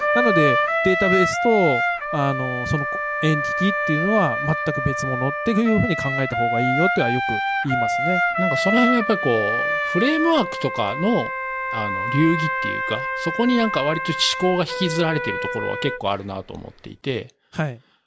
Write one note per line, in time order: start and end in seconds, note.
0.00 0.67 D5
0.67 1.32 E5
1.32 1.99 F5
2.00 5.64 D5
5.64 6.31 E5
6.31 6.98 F5
6.98 7.65 G5
7.68 8.35 F5
8.35 9.00 E5
9.00 10.33 D5
10.34 14.67 C5
14.68 16.01 B4